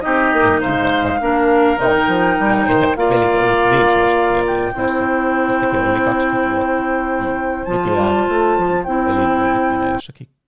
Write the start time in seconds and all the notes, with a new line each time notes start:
0.00 C4 D#4 G4 D#5
0.33 A#3
0.60 G#3 C5 F5
1.20 A#3 D4 A#4
1.77 D#3 D#4 G5
2.07 F3
2.39 G3
2.67 D#3 C5
2.96 A#3 F4 D5 F5
4.46 G5
4.73 C4 E4 C5
7.64 F3 F4 A5
7.97 G3
8.28 A3
8.57 F3
8.83 C4 E4 G5